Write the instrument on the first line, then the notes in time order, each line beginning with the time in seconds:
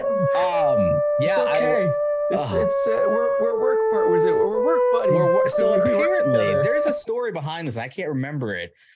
horn
0.00 C#5
0.52 D5
2.50 C#5
3.50 A4
4.52 B4
5.01 C5
5.52 D5